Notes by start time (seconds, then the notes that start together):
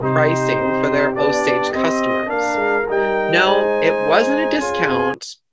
0.00 C3 D#4 G4 C5
0.58 C4
1.15 B3 D4 D5
1.72 C4 D#5
2.25 A#3 D4 A#4 F5
2.55 G#3
2.89 G3 D#4 G5
3.42 G#3 C5 G#5
4.58 C#4 F4 G#4
4.87 C4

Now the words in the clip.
pricing for their Osage customers. No, it wasn't a discount,